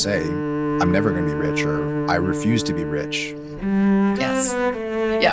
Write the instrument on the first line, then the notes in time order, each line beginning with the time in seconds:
cello
0.00 D3
3.61 G3
4.17 C4
4.46 B3
4.73 A3